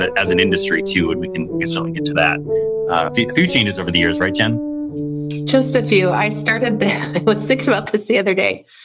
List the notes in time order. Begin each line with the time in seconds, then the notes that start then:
0.00 B3
0.25 A3
0.48 G3
0.98 F#3
1.50 E3
1.94 D3
2.47 A3
2.96 B3
3.46 C#4
3.95 D4
4.89 D3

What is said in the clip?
a, as an industry too, and we can, we can certainly get to that. A, few, changes over the years, right, Jen? Just a few. I started. The, I was thinking about this the other day.